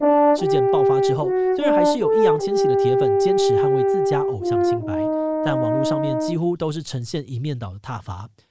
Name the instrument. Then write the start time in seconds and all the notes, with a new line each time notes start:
horn
0.00 D4
0.38 G4
1.21 F#4
1.59 D4
2.00 A4
2.39 G4
4.40 F4
4.79 D#4